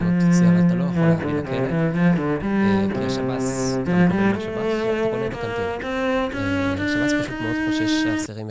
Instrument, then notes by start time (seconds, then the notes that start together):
cello
0.00 F3
0.95 E3
1.23 D3
1.45 C3
1.70 E3
1.94 F3
2.16 D3
2.41 G3
2.93 C3
3.86 F3
4.10 G3
4.34 A3
5.32 A#3
5.82 C4
6.32 C#4
6.77 D4
7.28 D#4